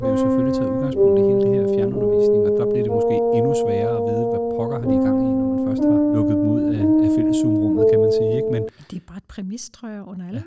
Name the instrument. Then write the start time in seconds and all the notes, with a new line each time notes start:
tuba
0.00 C4
0.94 G3
1.95 G#3
2.89 A#3
4.84 C4
5.78 D4
6.79 D#4
7.75 A3